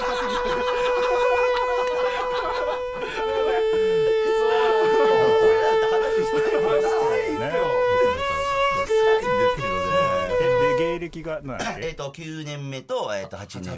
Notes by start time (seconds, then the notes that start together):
0.00 B4
3.13 A4
7.50 B4
8.17 C#5
8.88 A4
9.22 B4
9.59 C#5
10.28 B4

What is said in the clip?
すぎて。そうなんですよ。俺らだって話したい話したいっすね。よ。わかるわかるしたいんですけどね。え、で、芸歴が、なんだっけえっと、9年目と、えっと、8年目。